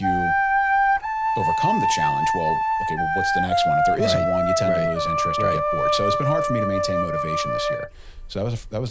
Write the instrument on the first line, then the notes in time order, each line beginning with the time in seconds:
flute
0.00 G5
1.01 A5
2.97 G5
3.47 F5
3.98 E5
4.95 D5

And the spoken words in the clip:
you overcome the challenge, well, okay, well, what's the next one? If there isn't Right, one, you tend right, to lose interest or get bored. So it's been hard for me to maintain motivation this year. So that was that was